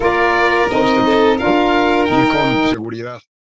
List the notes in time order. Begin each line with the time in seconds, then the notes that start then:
0.00 A#3 F4 A#4 D5
0.70 C4 D#4 D#5
1.05 A4
1.37 D4 F4 A#4 F5
2.05 D#4 G5